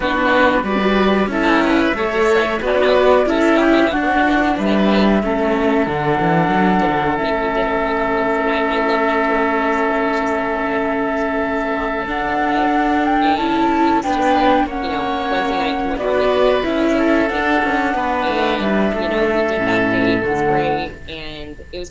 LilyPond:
<<
  \new Staff \with { instrumentName = "flute" } { \time 4/4 \tempo 4 = 92 b'4 d''4 e''2 | d''4 e''4 fis''4 e''4~ | e''4 fis''2 e''4~ | e''1~ |
e''2~ e''8 fis''4. | g''8 a''4 g''4 fis''4.~ | fis''8 d''4 e''4 fis''4.~ | fis''8 e''2~ e''8 fis''4 | }
  \new Staff \with { instrumentName = "oboe" } { \time 4/4 fis'4 b'4 a'8 b'8 cis''4 | b'4 a'8 g'8 fis'4 b'4 | a'1~ | a'1~ |
a'1~ | a'4. b'4 cis''4.~ | cis''8 b'4. a'4. b'8~ | b'4 a'2. | }
  \new Staff \with { instrumentName = "viola" } { \time 4/4 d'4 fis'4 e'4 a'4 | fis'4 e'4 d'2 | cis'4 d'2 cis'4~ | cis'1~ |
cis'2~ cis'8 d'4.~ | d'8 e'4 d'4 cis'4.~ | cis'8 fis'4 e'4 d'4.~ | d'2 cis'4 a4 | }
  \new Staff \with { instrumentName = "cello" } { \time 4/4 b4 g4 cis'4 a4 | b4 cis'4 d'4 g4 | a4 d8 e8 fis8 d8 a4~ | a1~ |
a2~ a8 d'4.~ | d'8 cis'4 b4 ais4.~ | ais8 b4 cis'4 d'8 cis'8 b8 | a8 g8 a4 a,4 d4 | }
>>